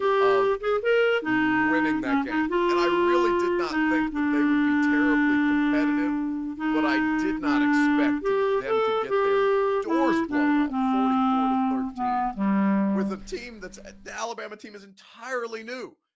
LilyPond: \new Staff \with { instrumentName = "clarinet" } { \time 4/4 \tempo 4 = 146 g'4. gis'8 ais'4 dis'4~ | dis'4 cis'8 dis'8 f'2~ | f'4 dis'4 d'2~ | d'1 |
dis'2 d'2 | g'4 a'4 g'2 | e'4 d'4 c'2~ | c'4 b4 g2 | }